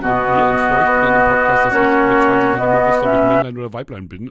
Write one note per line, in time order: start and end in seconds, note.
0.00 0.84 B2
0.00 1.71 B3
0.00 3.42 F#4
0.00 1.71 D#5
0.84 1.70 B3
1.71 2.58 A#3
1.71 2.57 C#4
1.71 2.56 C#5
2.57 3.00 B3
2.57 3.42 B3
2.57 3.00 D#5
3.03 3.42 C#4
3.03 3.42 E5